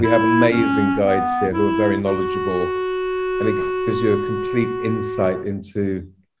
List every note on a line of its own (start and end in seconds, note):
0.01 0.49 E4
0.49 1.00 C#4
1.03 1.50 B3
1.50 2.01 E4
2.03 5.46 F#4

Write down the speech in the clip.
We have amazing guides here who are very knowledgeable, and it gives you a complete insight into